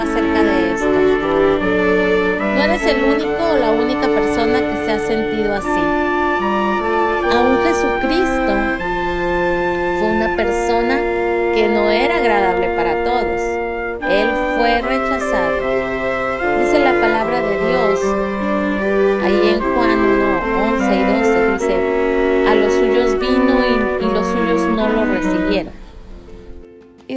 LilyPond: <<
  \new Staff \with { instrumentName = "trumpet" } { \time 4/4 \tempo 4 = 75 a'2 d''4 e''4 | fis''2. a''4 | ais''8 a''8 g''2 a''4~ | a''4 f''2.~ |
f''4. g''4 e''8 d''8 e''8~ | e''8 f''4 e''4 d''4.~ | d''8 c''4. f''4 e''4~ | e''4 d''4 cis''4 b'4 | }
  \new Staff \with { instrumentName = "viola" } { \time 4/4 e'4 fis'8 g'8 a'4 b'8 a'8~ | a'2. d''4~ | d''2 c''2~ | c''4 d''2.~ |
d''2~ d''8 c''4.~ | c''4 b'8 c''2 b'8~ | b'8 g'4 c''8 b'8 a'8 fis'4~ | fis'2~ fis'8 e'8 dis'4 | }
  \new Staff \with { instrumentName = "viola" } { \time 4/4 cis'4 d'2~ d'8 cis'8 | d'2. f'4~ | f'2 e'4 f'4~ | f'1~ |
f'4. d'4 g'4.~ | g'8 f'4 g'4. d'8 g'8 | f'8 e'4 c'4. cis'4~ | cis'4 b4 ais4 b8 dis'8 | }
  \new Staff \with { instrumentName = "bassoon" } { \time 4/4 a4 d8 e8 fis4 g8 a8 | d2. d'4 | g8 a8 ais4 c'4 f4~ | f4 ais2.~ |
ais4. b4 c'4 c8~ | c8 d4 e8 f8 g4.~ | g8 c4 a8 g8 a8 ais4~ | ais4 b4 fis4 gis8 fis8 | }
>>